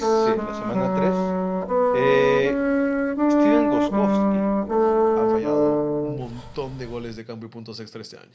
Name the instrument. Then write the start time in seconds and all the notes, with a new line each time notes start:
bassoon
0.00 A3
0.35 G#3
0.73 F#3
1.67 B3
2.43 C#4
3.16 D4
3.90 G3
4.68 A3
5.40 D3